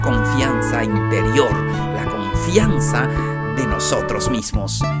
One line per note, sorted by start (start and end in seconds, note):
0.00 0.89 B3
0.00 0.87 D4
0.00 0.41 F#4
0.00 0.90 B4
0.45 0.87 G#4
0.87 1.78 A3
0.87 3.52 E4
0.87 1.75 A4
0.87 1.77 C#5
1.75 2.65 G#3
1.75 2.64 B4
1.75 2.65 B4
2.65 3.52 A3
2.65 4.39 A4
2.65 3.55 C#5
3.52 3.96 G#3
3.52 4.39 F#4
3.52 4.39 D5
3.98 4.39 F#3